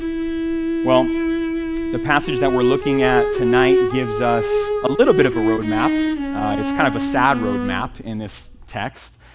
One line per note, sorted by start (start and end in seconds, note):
0.00 2.24 E4
2.24 2.80 F#4
2.81 3.35 G#4
3.35 3.90 F#4
3.90 5.02 G#4
5.03 5.31 F#4
5.33 5.61 E4
5.61 6.16 D#4
6.16 7.28 C#4
7.29 7.85 B3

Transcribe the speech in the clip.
Well, the passage that we're looking at tonight gives us a little bit of a roadmap. Uh, it's kind of a sad roadmap in this text,